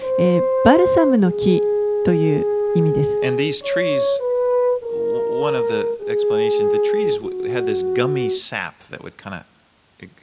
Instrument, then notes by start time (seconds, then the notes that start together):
horn
0.00 C5
1.21 G#4
3.61 C#5
4.19 B4
4.82 A#4
5.99 G#4
7.21 F#4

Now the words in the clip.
えーバルサムの木という意味です。And these trees, one of the explanations, the trees had this gummy sap that would kind of